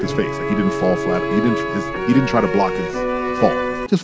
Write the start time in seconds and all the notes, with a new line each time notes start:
0.00 C#3 E4 G#4 C#5
1.94 F#3 F#4 A#4
2.92 B3 B4 D5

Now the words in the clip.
his face, like he didn't fall flat. He didn't his he didn't try to block his fall. Just